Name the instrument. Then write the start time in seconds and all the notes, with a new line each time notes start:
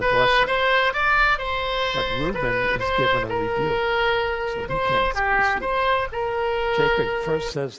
oboe
0.00 B4
0.47 C5
0.93 D5
1.38 C5
2.34 B4
2.79 C5
3.29 A#4
4.68 C5
5.14 G4
5.60 C5
6.12 A#4